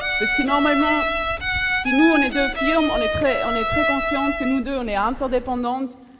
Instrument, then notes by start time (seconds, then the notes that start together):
violin
0.00 F#5
0.47 E5
1.40 F#5
1.84 G#5
2.31 F#5
2.55 E5
2.78 D#5
3.25 E5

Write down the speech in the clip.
Parce que normalement, si nous, on est deux firmes, on est très, on est très consciente que nous deux, on est interdépendantes.